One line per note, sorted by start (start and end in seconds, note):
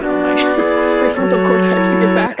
0.00 1.14 B3
0.00 0.55 D4
0.00 0.57 F#4
0.00 1.14 D5
0.55 1.12 E4
0.55 1.13 G#4
1.14 2.27 F#3
1.14 1.71 F#4
1.14 2.27 A4
1.14 2.27 C#5
1.71 2.27 E4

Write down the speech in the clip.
know, my prefrontal cortex to get back